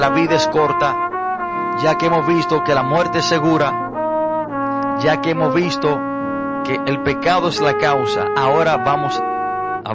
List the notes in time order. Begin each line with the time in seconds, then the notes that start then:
0.00 C#4
0.27 D#4
0.56 F4
1.11 F#4
1.39 F4
3.94 D#4
4.48 C#4
5.32 C4
5.62 C#4
7.55 G#4
8.71 F#4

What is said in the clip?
la vida es corta, ya que hemos visto que la muerte es segura, ya que hemos visto que el pecado es la causa, ahora vamos a